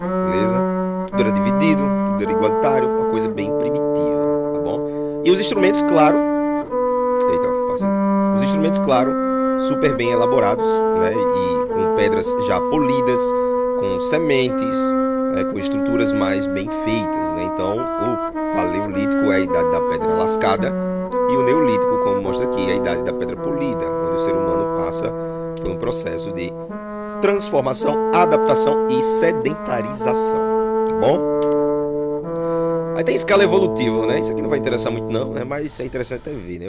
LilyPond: \new Staff \with { instrumentName = "bassoon" } { \time 4/4 \tempo 4 = 54 fis4 g4 a4 d4~ | d4 d'4 b4 g4 | c'4 b8 a8 b8 a8 b4~ | b4 c'4 cis'4 dis'4 |
e'8 dis'8 cis'8 b8 a8 fis8 b4 | b,4 e2. | gis4 a4. gis8 a4 | d4 e4 a,2 | }